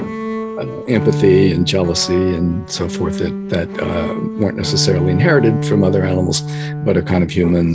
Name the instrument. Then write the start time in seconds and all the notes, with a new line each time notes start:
double bass
0.00 A3
0.93 D3
1.84 F#3
2.79 G3
3.72 A3
4.63 D3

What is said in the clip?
know, uh, empathy and jealousy and so forth that that uh, weren't necessarily inherited from other animals, but are kind of human